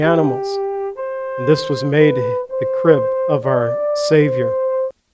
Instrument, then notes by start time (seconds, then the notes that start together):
horn
0.01 G4
0.96 C5
1.97 B4
2.49 C5
3.43 D5
4.18 C5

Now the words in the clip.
animals. And this was made the crib of our Savior.